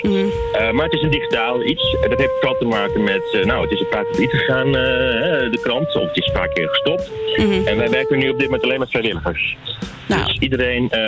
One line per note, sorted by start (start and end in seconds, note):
0.00 1.76 A#4
1.76 2.64 C5
2.64 5.72 A#4
5.74 6.18 D5
6.19 7.07 C#5
7.07 8.84 A4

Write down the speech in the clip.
Eh, maar het is een digitaal iets. Dat heeft vooral te maken met... nou, het is een paar keer failliet gegaan, de krant. Of het is een paar keer gestopt. En wij werken nu op dit moment alleen met vrijwilligers. Dus iedereen,